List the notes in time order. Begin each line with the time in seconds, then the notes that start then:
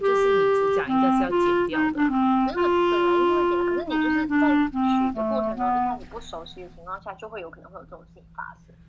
0.00 G4
0.84 C4
1.28 F4
1.69 D#4
1.94 D4
2.08 C4
2.54 F4
3.87 D#4
4.26 D4
4.70 C4
5.13 A3
5.54 B3